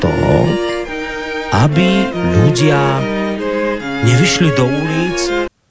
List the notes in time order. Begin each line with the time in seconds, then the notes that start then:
0.00 D4 F4 A#4 A#5
0.44 A#3 D5
0.84 D#4 A#4 G5
1.68 A3 C4 C5 F5
2.11 F3 F4 A#4 D#5
2.33 A4
2.54 A#3 A#4 C#5
2.74 G#3
2.95 G3 D#4 D#5
3.37 G#3 G#4 C5
3.79 C#3 C#4 F5
4.24 C#4
4.43 C#5
4.65 G#5
4.84 C4 D#4
5.07 A#3 F4 C#5
5.25 G#3 C5 F5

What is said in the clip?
toho, aby ľudia nevyšli do ulic